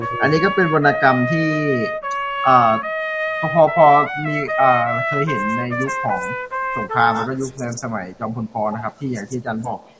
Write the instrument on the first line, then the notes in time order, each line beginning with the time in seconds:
trumpet
0.00 C#5
0.81 D#5
2.02 C#5
2.82 D#5
3.66 E5
4.06 F#5
4.25 E5
4.47 D#5
4.85 E5
5.26 C5
5.69 D5
5.87 C5
6.09 B4
6.50 C5
6.89 A4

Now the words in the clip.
อันนี้ก็เป็นวรรณกรรมที่อ่าพอพอพอมีอ่าเคยเห็นในยุคของสงครามแล้วก็ยุคในสมัยจอมพลปอนะครับ ที่อย่างที่อาจารย์บอก